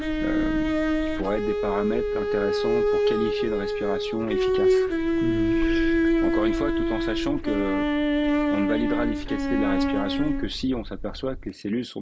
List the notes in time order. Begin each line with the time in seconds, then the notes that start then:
0.00 D#4
1.24 G#4
4.27 F#4
4.89 E4
7.43 D4
9.27 C#4